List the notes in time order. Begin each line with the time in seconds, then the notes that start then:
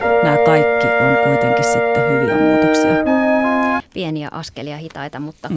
0.00 A#3 A#4 D5 F5
2.27 D#4 D#5 G5
3.05 C4 D#4 G#5
3.43 F4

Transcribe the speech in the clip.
Nämä kaikki on kuitenkin sitten hyviä muutoksia. Pieniä askelia, hitaita, mutta mm.